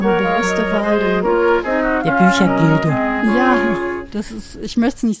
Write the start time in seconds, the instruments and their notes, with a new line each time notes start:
0.00 bassoon A#3, clarinet A#4, oboe C#5, flute F#5
0.22 bassoon G#3, flute F5
0.40 bassoon F#3, flute D#5
0.82 bassoon G#3, clarinet G#4, oboe C5
1.20 bassoon A#3, clarinet F4, oboe A#4, flute C#5
1.63 bassoon C4, clarinet D#4, oboe G#4, flute D#5
1.82 oboe F#4
2.00 clarinet C#4, bassoon C#4, oboe F4, flute F5
2.44 bassoon F#3, oboe A#4, flute D#5
2.84 bassoon G#3, clarinet C4, oboe G#4
3.24 bassoon C#3, clarinet F4, flute C#5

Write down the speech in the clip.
eine bewusste Wahl, denn der Büchergilde. Ja, das ist, ich möchte es nicht